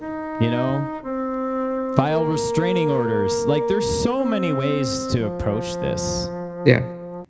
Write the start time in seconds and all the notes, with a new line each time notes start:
0.00 D#4
1.03 C4
2.08 A#3
4.16 C4
5.18 F3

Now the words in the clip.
you know file restraining orders. Like there's so many ways to approach this. yeah